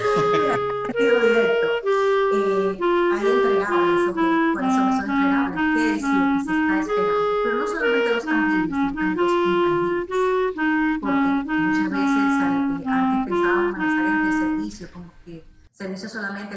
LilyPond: \new Staff \with { instrumentName = "clarinet" } { \time 4/4 \tempo 4 = 131 gis'2 ais'2 | g'2 f'4 g'4 | f'4 e'4 c'4 cis'4 | dis'4 cis'4 dis'4 gis'4~ |
gis'4 ais'4 dis'4 cis'8 dis'8 | f'2 fis'4 dis'4 | cis'4 dis'4 cis'2 | c'4 f'4 dis'2 | }